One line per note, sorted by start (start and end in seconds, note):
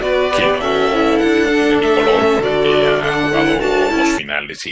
0.00 0.60 B3
0.00 0.30 F#4
0.00 0.60 B4
0.00 0.60 D5
0.30 0.60 G4
0.60 1.20 C#4
0.60 0.91 F#4
0.60 4.18 A4
0.60 1.18 E5
0.93 1.48 E4
1.18 1.82 D4
1.18 1.78 F#5
1.48 2.08 D4
1.82 2.38 A3
1.82 2.42 E5
2.11 2.40 C#4
2.38 3.58 D3
2.38 3.00 F#4
2.38 3.02 D5
3.02 3.31 D4
3.02 3.60 F#5
3.32 3.59 E4
3.59 3.91 D4
3.59 3.89 F#4
3.59 4.18 A5
3.89 4.18 C#4
3.89 4.18 E4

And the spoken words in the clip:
que no, que no tiene ni color, con el que ha jugado dos finales y